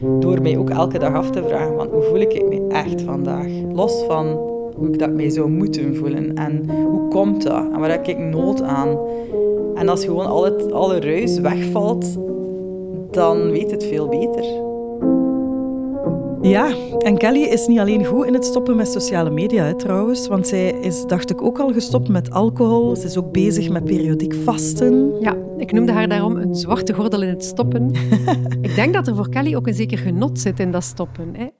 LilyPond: \new Staff \with { instrumentName = "tuba" } { \time 4/4 \tempo 4 = 63 c4 c'8 ais8 a8 g8 f4 | ais4 dis2 dis'4~ | dis'16 cis'8 c'8 ais8 gis8 g8 gis4 f16~ | f8. fis4 gis4 ais4 c'16~ |
c'8. cis'8 b8 ais4 b4~ b16~ | b2. b,4 | fis8 e8 dis4 gis8 fis8 f4 | fis4 b,2. | }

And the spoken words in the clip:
Door mij ook elke dag af te vragen van hoe voel ik me echt vandaag? Los van hoe ik dat mij zou moeten voelen. En hoe komt dat? En waar heb ik nood aan? En als gewoon al het, alle ruis wegvalt, dan weet het veel beter. Ja, en Kelly is niet alleen goed in het stoppen met sociale media, hè, trouwens. Want zij is, dacht ik, ook al gestopt met alcohol. Ze is ook bezig met periodiek vasten. Ja, ik noemde haar daarom een zwarte gordel in het stoppen. ik denk dat er voor Kelly ook een zeker genot zit in dat stoppen. Hè.